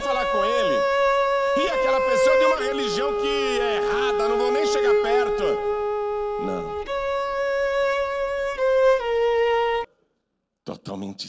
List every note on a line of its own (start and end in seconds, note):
0.00 1.70 C#5
1.70 2.56 C5
2.57 6.85 G#4
6.86 8.58 C#5
8.58 8.99 C5
8.99 9.85 A#4